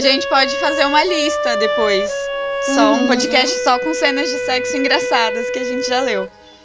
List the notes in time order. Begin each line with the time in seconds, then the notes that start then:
0.00 C#5
1.06 D5
2.08 C#5
3.14 B4